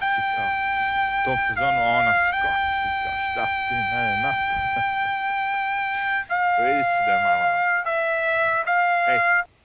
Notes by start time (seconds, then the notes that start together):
0.00 G5
1.56 F5
2.32 G5
6.29 F5
7.85 E5
8.65 F5